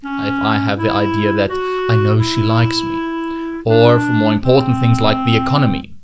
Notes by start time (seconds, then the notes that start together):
0.02 C#4
0.75 E4
1.47 F#4
2.17 E4
3.67 D4
4.41 C4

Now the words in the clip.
If I have the idea that I know she likes me. Or for more important things like the economy.